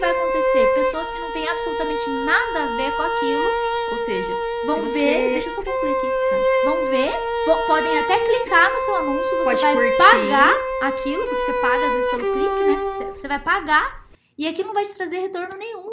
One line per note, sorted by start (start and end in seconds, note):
0.00 0.93 C5
0.93 5.62 A#4
5.66 7.05 C5
7.05 8.46 A#4
8.48 11.25 C5
11.25 12.19 B4
12.20 13.14 G4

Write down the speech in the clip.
vai acontecer? Pessoas que não têm absolutamente nada a ver com aquilo. Ou seja, vão se você... ver. Deixa eu só concluir aqui. Tá. Vão ver, podem até clicar no seu anúncio, você Pode vai curtir. pagar aquilo, porque você paga às vezes pelo clique, né? Você você vai pagar e aquilo não vai te trazer retorno nenhum.